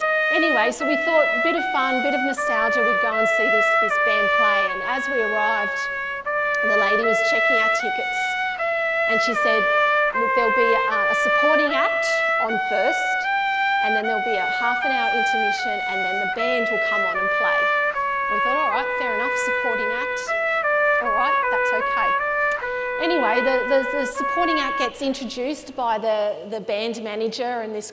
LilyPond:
\new Staff \with { instrumentName = "trumpet" } { \time 4/4 \tempo 4 = 77 dis''4 e''4 fis''4 d''4 | e''4 d''4 cis''2 | d''4 e''4 fis''4 e''4 | d''4 c''4 d''4 e''4 |
fis''4 g''4 fis''4 g''4 | fis''4 e''4 d''4 cis''4 | b'2 e''8 d''8 cis''8 b'8 | cis''8 d''8 b'2 cis''4 | }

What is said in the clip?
anyway, so we thought, bit of fun, bit of nostalgia, we'd go and see this, this band play. And as we arrived, the lady was checking our tickets, and she said, Look, there'll be a, a supporting act on first, and then there'll be a half an hour intermission, and then the band will come on and play. And we thought, all right, fair enough, supporting act. All right, that's okay. Anyway, the, the, the, supporting act gets introduced by the, the band manager, and this